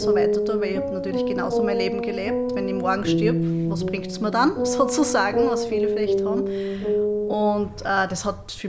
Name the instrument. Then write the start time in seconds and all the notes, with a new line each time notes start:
tuba
0.00 G#3
0.74 C#4
1.11 B3
1.49 A#3
2.25 B3
3.04 E3
3.78 F#3
4.56 B3
5.33 A#3
5.70 G#3
6.04 G3
6.82 G#3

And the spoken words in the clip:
so weiter tue, weil ich habe natürlich genauso mein Leben gelebt. Wenn ich morgen stirb, was bringt es mir dann, sozusagen, was viele vielleicht haben. Und äh, das hat für